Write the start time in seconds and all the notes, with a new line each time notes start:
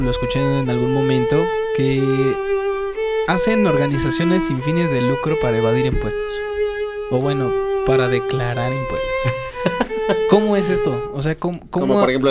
0.00 B4
0.65 A4
1.95 G4
2.95 A4
3.28 B4
3.92 E4
4.60 B4
5.26 A4
5.93 G#4
7.21 G4
8.53 C5
9.52 B4
9.88 A4
10.52 G#4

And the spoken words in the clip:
lo escuché en algún momento, que hacen organizaciones sin fines de lucro para evadir impuestos. O bueno, para declarar impuestos. ¿Cómo es esto? O sea, ¿cómo, Como por ejemplo